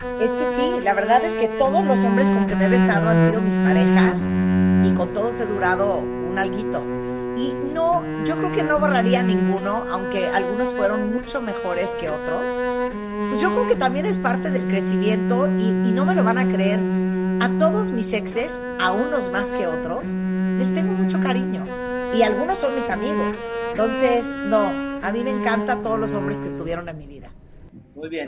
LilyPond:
\new Staff \with { instrumentName = "cello" } { \time 4/4 \tempo 4 = 72 b4 a4 g4 fis8 e8 | fis4 fis,4 b,2~ | b,4. dis4 fis4 b8~ | b4. ais4 b4 gis8~ |
gis8 fis2.~ fis8~ | fis2 b2 | fis2 b4 ais8 gis8 | ais8 c'8 cis'4 gis4 cis4 | }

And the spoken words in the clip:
Es que sí, la verdad es que todos los hombres con que me he besado han sido mis parejas y con todos he durado un alguito. Y no, yo creo que no borraría ninguno, aunque algunos fueron mucho mejores que otros. Pues yo creo que también es parte del crecimiento y, no me lo van a creer. A todos mis exes, a unos más que otros, les tengo mucho cariño. Y algunos son mis amigos. Entonces, no, a mí me encanta todos los hombres que estuvieron en mi vida. Muy bien.